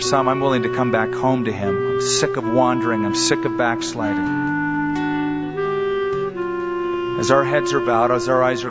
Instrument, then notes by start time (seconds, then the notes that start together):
clarinet
0.00 F#4
1.62 G4
2.39 E4
3.95 D4
5.53 G4
6.33 F4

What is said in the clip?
some, I'm willing to come back home to Him. I'm sick of wandering. I'm sick of backsliding. As our heads are bowed, as our eyes are